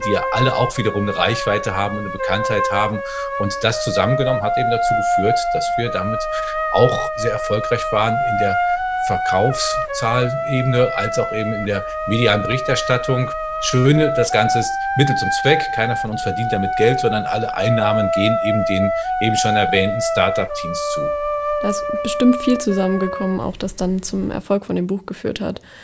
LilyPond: \new Staff \with { instrumentName = "flute" } { \time 4/4 \tempo 4 = 82 c''4 cis''2 c''4 | cis''4 dis''4 f''2 | dis''2. f''4 | fis''4 dis''8 cis''8 e''2 |
dis''2. e''8 fis''8 | g''2 fis''2 | e''2 fis''4 e''4 | d''2. cis''4 | }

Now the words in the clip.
die ja alle auch wiederum eine Reichweite haben und eine Bekanntheit haben. Und das zusammengenommen hat eben dazu geführt, dass wir damit auch sehr erfolgreich waren in der Verkaufszahlebene als auch eben in der medialen Berichterstattung. Schöne, das Ganze ist Mittel zum Zweck. Keiner von uns verdient damit Geld, sondern alle Einnahmen gehen eben den eben schon erwähnten Startup-Teams zu. Da ist bestimmt viel zusammengekommen, auch das dann zum Erfolg von dem Buch geführt hat.